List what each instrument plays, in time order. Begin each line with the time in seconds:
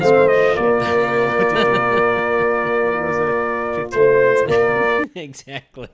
0.00 tuba A3, trombone C4, horn C5, trumpet F5
0.27 trombone F4, trumpet D#5
0.55 tuba A#3, horn A#4, trumpet D5
3.91 tuba A3, trumpet C5, horn C5
4.47 tuba A#3, horn A#4, trumpet D5